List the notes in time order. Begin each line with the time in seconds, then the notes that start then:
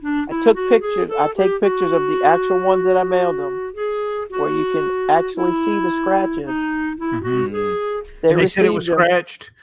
0.00 D4
0.27 E4
0.53 F#4
0.80 G#4
1.07 A4
1.35 G4
1.60 F#4
3.74 G#4
4.30 F#4
5.34 E4
6.43 D#4
6.97 E4
7.21 F#4
7.50 G#4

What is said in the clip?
I took pictures. I take pictures of the actual ones that I mailed them, where you can actually see the scratches. Mhm. Mm. They, they said it was them. scratched.